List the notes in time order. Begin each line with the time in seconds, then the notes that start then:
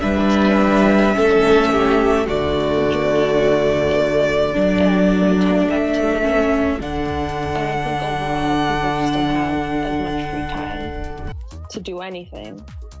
0.00 G3 D4 B4 E5
1.12 A3 C#4 A4
1.72 G4
2.26 D3 A3 F#4 D5
4.52 F#3 D4 A4
5.67 A3 E5
6.21 C#4
6.80 D3 D4 F#5